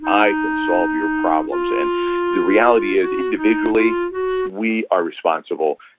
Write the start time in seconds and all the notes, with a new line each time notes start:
0.00 D#4
1.49 F4
2.99 F#4
3.34 D#4
3.75 F4
4.11 F#4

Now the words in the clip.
I can solve your problems. And the reality is, individually, we are responsible